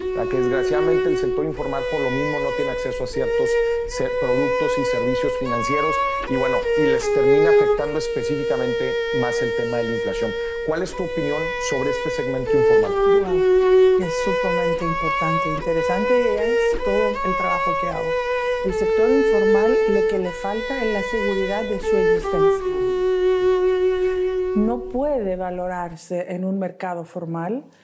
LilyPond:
\new Staff \with { instrumentName = "viola" } { \time 4/4 \tempo 4 = 77 fis'2 b'2 | ais'4 b'2 cis''4 | b'8 ais'8 gis'4 ais'2~ | ais'2 b'2 |
a'8 g'8 fis'4 b'4 cis''4 | b'4 ais'8 b'8 cis''4 b'4 | a'2 b'2 | a'8 g'8 fis'2. | }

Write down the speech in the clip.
que desgraciadamente el sector informal por lo mismo no tiene acceso a ciertos productos y servicios financieros y bueno, y les termina afectando específicamente más el tema de la inflación. ¿Cuál es tu opinión sobre este segmento informal? Wow, que es sumamente importante, interesante y es todo el trabajo que hago. El sector informal lo que le falta es la seguridad de su existencia. No puede valorarse en un mercado formal